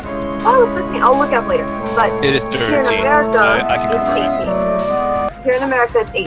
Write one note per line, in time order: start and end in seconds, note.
0.00 1.77 C#3
0.00 2.65 G#3
0.00 5.29 E4
0.00 3.57 C#5
1.77 2.65 A2
2.68 3.55 A3
3.55 4.44 G#3
3.55 4.43 B3
3.55 4.45 E5
4.44 4.86 F#3
4.44 4.88 A3
4.44 5.29 D5
4.86 5.29 G#3
4.86 5.29 B3